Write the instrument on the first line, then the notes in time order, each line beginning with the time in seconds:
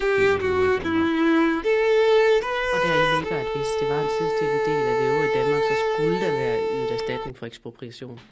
violin
0.00 G4
0.39 F#4
0.83 E4
1.63 A4
2.41 B4
3.23 A4